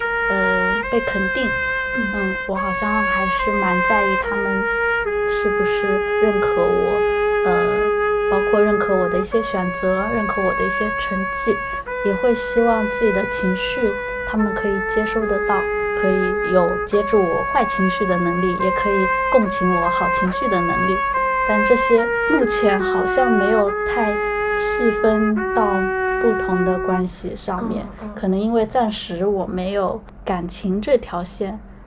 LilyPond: \new Staff \with { instrumentName = "trumpet" } { \time 4/4 \tempo 4 = 71 ais'4 c''2 cis''4 | c''4 ais'4 gis'2~ | gis'2. cis''4~ | cis''2 b'2~ |
b'4 a'4 gis'2 | cis''2 c''4 cis''8 c''8 | cis''4 c''4 ais'8 gis'8 fis'4 | gis'2 fis'2 | }